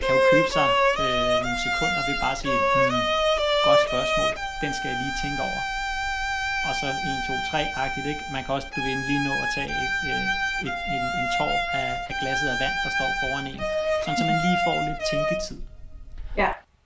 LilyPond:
\new Staff \with { instrumentName = "violin" } { \time 4/4 \tempo 4 = 124 c''4 cis''4 dis''4 f''4~ | f''4 cis''4 dis''4 d''4 | dis''4 g''2.~ | g''1~ |
g''2 gis''2 | g''2 f''2~ | f''4 g''2. | dis''4 f''2 dis''4 | }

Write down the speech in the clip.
kan jo købe sig øh, nogle sekunder ved bare at sige, hmm, godt spørgsmål, den skal jeg lige tænke over. Og så 1, 2, 3-agtigt, ikke? Man kan også, du vil lige nå at tage et, øh, et, et, en, en tår af, af glasset af vand, der står foran en, sådan så man lige får lidt tænketid. ja,